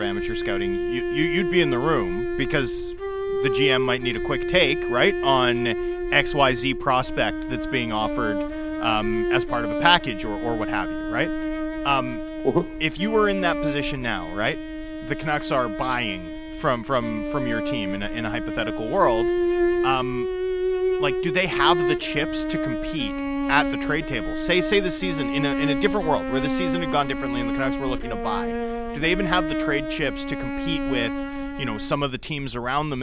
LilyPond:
\new Staff \with { instrumentName = "viola" } { \time 4/4 \tempo 4 = 60 f'2. g'4 | f'2. dis'4 | d'8 dis'8 f'8 d'8 dis'2~ | dis'4 d'4 dis'2~ |
dis'4 d'4 dis'4 f'4 | fis'4. f'8 dis'4 cis'4 | dis'4 cis'4 c'4 cis'4 | ais4 dis'4 cis'2 | }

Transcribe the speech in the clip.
amateur scouting, you, you you'd be in the room because the GM might need a quick take, right, on XYZ prospect that's being offered um, as part of a package or, or what have you, right? Um. If you were in that position now, right, the Canucks are buying from from from your team in a, in a hypothetical world. Um, like do they have the chips to compete at the trade table? Say say the season in a in a different world where the season had gone differently and the Canucks were looking to buy. Do they even have the trade chips to compete with you know some of the teams around them